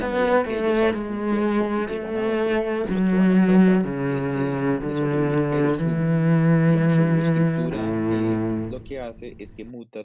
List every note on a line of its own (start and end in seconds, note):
0.00 0.45 B3
0.45 0.93 A3
0.93 1.88 G#3
1.88 2.85 A3
2.89 3.84 F#3
3.84 4.80 C#3
4.81 5.78 D3
5.78 7.71 E3
7.74 8.71 A2